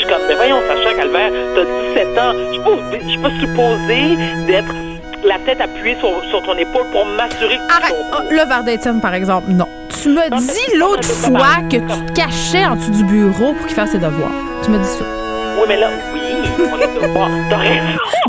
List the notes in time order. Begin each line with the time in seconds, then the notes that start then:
0.00 A#3 F#4 C#5 F#5
0.50 E5
0.99 B3 B4 D#5
1.98 B2
2.99 E3 E4 G#5
4.96 B3 D#4 F#5
10.98 E3 E4 G#5
12.99 E4
13.51 D#4
13.98 C#4 C#5
14.47 B3
14.99 A3 F#5
15.99 B3 D#4 B4
16.99 E3 E4 G#5
17.50 D#4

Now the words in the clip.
je suis comme, mais voyons, Sacha Calvaire, t'as 17 ans, je peux, je peux supposer d'être la tête appuyée sur, ton épaule pour m'assurer que Arrête. Oh, le Vardetienne, par exemple, non. Tu me dis l'autre fois que tu te cachais en dessous du bureau pour qu'il fasse ses devoirs. Tu me dis ça. Oui, mais là, oui, on est devoirs. T'as raison.